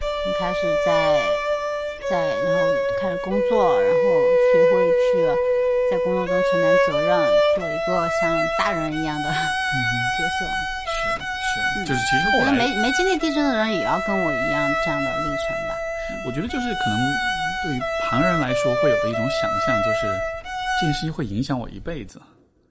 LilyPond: \new Staff \with { instrumentName = "violin" } { \time 4/4 \tempo 4 = 91 d''2. cis''4~ | cis''4 b'2.~ | b'4. cis''4 d''4 e''8~ | e''4. fis''2~ fis''8~ |
fis''8 e''8 fis''4 g''4 fis''4 | e''1~ | e''4 fis''2 e''4 | d''4 e''2 fis''4 | }